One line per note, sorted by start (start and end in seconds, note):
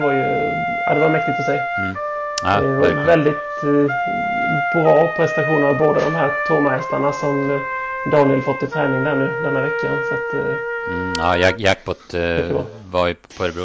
0.00 1.94 F5
1.94 3.88 D5
3.88 4.84 F5
4.84 5.81 D#5
5.81 6.77 D5
6.78 8.71 C5
8.71 11.61 A#4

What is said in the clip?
var ju... Ja, det var mäktigt att se. Mm. Ja, det var väldigt eh, bra prestationer av båda de här Torma-hästarna som eh, Daniel fått i träning där nu denna veckan. Så att, eh, mm, ja, jackpot eh, var ju på Örebro.